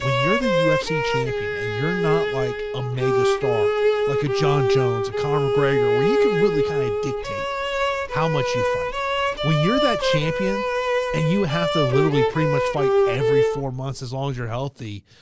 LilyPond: \new Staff \with { instrumentName = "violin" } { \time 4/4 \tempo 4 = 141 cis''4 c''4 ais'4 gis'4~ | gis'2. g'4 | gis'2 g'2 | gis'1~ |
gis'4 cis''2 b'4~ | b'4 cis''4 d''4. c''8 | b'2. d''4 | g'8 a'8 b'4 g'4 a'4 | }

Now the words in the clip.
when you're the UFC champion and you're not like a mega star, like a Jon Jones, a Conor McGregor, where you can really kind of dictate how much you fight. When you're that champion and you have to literally pretty much fight every four months as long as you're healthy,